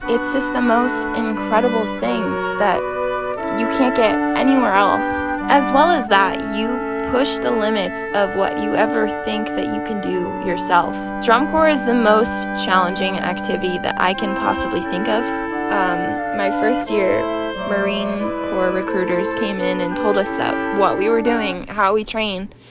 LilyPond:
<<
  \new Staff \with { instrumentName = "flute" } { \time 4/4 \tempo 4 = 89 b'2. cis''4 | d''4 e''4 fis''4 g''4 | fis''4 e''2. | fis''2. a''4 |
g''1~ | g''2. fis''4 | f''4 e''4 d''2 | c''4 b'4 a'2 | }
  \new Staff \with { instrumentName = "oboe" } { \time 4/4 fis'2 b'4 ais'4 | b'4 a'2 g'4 | d''4 a'2.~ | a'1 |
b'1~ | b'4 c''4 a'2~ | a'8 b'8 c''2 b'4 | a'4. g'2 fis'8 | }
  \new Staff \with { instrumentName = "clarinet" } { \time 4/4 d'2. fis'4~ | fis'4 e'4 d'8 cis'8 d'4~ | d'4 cis'2. | d'1~ |
d'1~ | d'4 e'2. | d'4 e'4 a4 e'4~ | e'4 d'4 e'4. d'16 cis'16 | }
  \new Staff \with { instrumentName = "bassoon" } { \time 4/4 b4 a4 g4 fis4 | b4 cis'4 d'4 b4 | g4 a2. | d'2. fis4 |
g1~ | g4 c'4 cis'4 d'4~ | d'4 a4 fis4 gis4 | a4 b4 cis'4 d'4 | }
>>